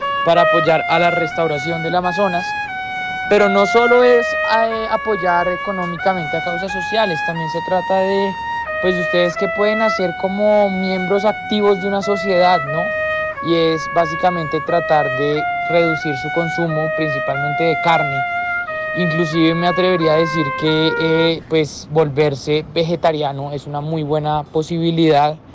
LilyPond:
\new Staff \with { instrumentName = "trumpet" } { \time 4/4 \tempo 4 = 90 cis''8 dis''8 f''4 fis''4 gis''4 | fis''4 f''4 dis''4 cis''4~ | cis''4 fis''4 gis''4 ais''4~ | ais''4 dis''4 e''4 fis''4~ |
fis''2 e''4 dis''4 | cis''2 dis''4 f''4 | fis''4 dis''4 f''2 | dis''4 cis''4 c''4 ais'4 | }